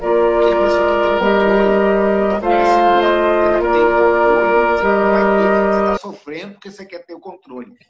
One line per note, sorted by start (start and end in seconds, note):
0.00 0.59 A#3
0.00 1.21 F4
0.00 2.40 A#4
0.00 1.21 D5
0.59 1.19 G#3
1.19 2.39 G3
1.19 2.41 G4
1.19 2.41 D#5
2.40 3.59 A3
2.40 4.81 F4
2.40 3.61 C5
2.40 3.01 F5
3.01 3.61 D#5
3.59 4.79 A#3
3.59 5.97 A#4
3.59 4.83 D5
4.81 5.97 G3
4.81 5.97 G4
4.81 5.97 D#5